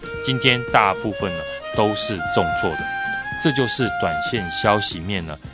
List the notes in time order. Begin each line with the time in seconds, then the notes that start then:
0.02 A#4
1.10 C#5
1.61 D#5
2.17 F5
2.70 G5
3.23 G#5
3.78 F5
4.34 G5